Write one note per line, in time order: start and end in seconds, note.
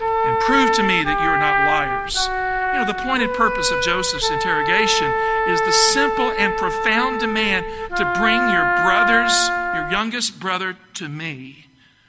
0.00 1.04 A4
1.04 2.10 G4
2.14 3.16 F#4
3.16 4.22 B4
4.22 7.89 A4
7.89 9.99 F4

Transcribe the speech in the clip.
and prove to me that you are not liars. You know, the pointed purpose of Joseph's interrogation is the simple and profound demand to bring your brothers, your youngest brother, to me.